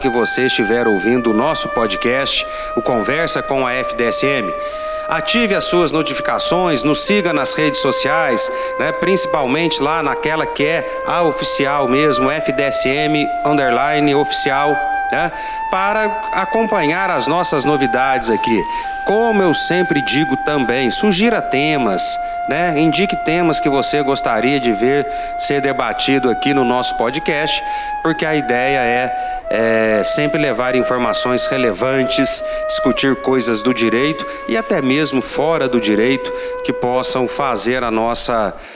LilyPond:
\new Staff \with { instrumentName = "flute" } { \time 4/4 \tempo 4 = 51 g''4 d''4 dis''4 d''4 | dis''4 d''4 c''2 | ais'4 c''4 d''8 e''8 f''4 | g''4 a''2 g''8 a''16 ais''16 |
g''2 f''2~ | f''2 fis''4 gis''4 | fis''4 e''4 dis''4 e''8 dis''8 | cis''2 b'2 | }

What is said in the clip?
que você estiver ouvindo o nosso podcast, o Conversa com a FDSM. Ative as suas notificações, nos siga nas redes sociais, né, principalmente lá naquela que é a oficial mesmo, FDSM underline oficial, né, para acompanhar as nossas novidades aqui. Como eu sempre digo também, sugira temas, né? Indique temas que você gostaria de ver ser debatido aqui no nosso podcast, porque a ideia é é, sempre levar informações relevantes, discutir coisas do direito e até mesmo fora do direito que possam fazer a nossa